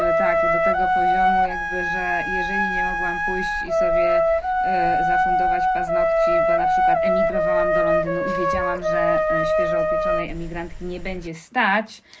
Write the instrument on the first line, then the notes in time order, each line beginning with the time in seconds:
flute
0.00 E5
0.74 F#5
1.47 G#5
3.67 E5
4.41 F#5
5.87 E5
6.58 F#5
6.94 E5
7.31 D#5
8.05 C#5
8.81 D#5